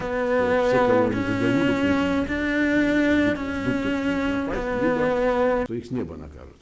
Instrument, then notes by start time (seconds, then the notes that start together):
cello
0.00 B3
1.12 C#4
2.27 D4
3.36 C#4
4.53 B3